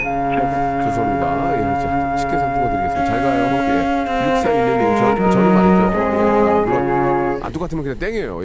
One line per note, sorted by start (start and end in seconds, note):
0.00 2.95 C#3
0.00 5.92 C#4
0.00 4.43 G#4
0.00 5.18 F5
2.95 4.06 C#4
4.06 4.44 C4
4.43 4.79 A#3
4.43 5.91 A#4
4.79 5.16 G#3
5.18 5.92 F#3
5.18 6.66 D#5
5.92 6.66 G#3
5.92 6.66 C4
5.92 7.41 G#4
6.66 7.40 C#3
6.66 7.40 F4
6.66 7.43 C#5